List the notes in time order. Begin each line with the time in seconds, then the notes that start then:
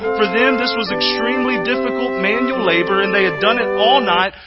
0.00 A3 C4 A4 F5
0.85 B3 D4 G4 D5
1.67 C4 E5
2.51 F#3 A4 D5
3.37 G3 B3 G4